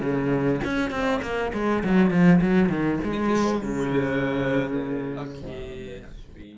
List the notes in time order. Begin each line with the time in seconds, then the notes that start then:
0.00 C#3
0.64 C#4
0.90 C4
1.22 A#3
1.53 G#3
1.83 F#3
2.10 F3
2.41 F#3
2.69 D#3
3.04 G#3
3.62 C#3